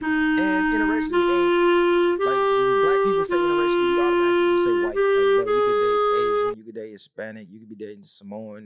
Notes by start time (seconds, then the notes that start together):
0.01 D#4
1.10 F4
2.18 G4
3.28 F4
4.92 G4
5.44 G#4